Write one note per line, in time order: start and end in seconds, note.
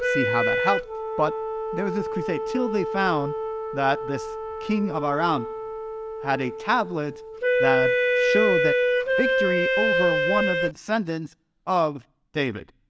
0.00 0.81 B4
0.81 7.39 A4
7.41 9.05 B4
9.06 10.70 C5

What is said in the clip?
see how that helped. But there was this crusade till they found that this king of Aram had a tablet that showed that victory over one of the descendants of David.